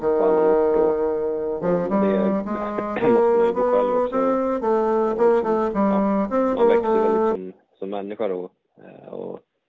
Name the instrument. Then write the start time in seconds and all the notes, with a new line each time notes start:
bassoon
0.00 D#3
1.61 F3
1.88 G3
2.44 G#3
2.99 A#3
3.53 B3
4.11 C4
4.60 A3
5.17 A#3
5.42 A3
5.74 G3
6.29 C4
6.56 A#3
6.81 A3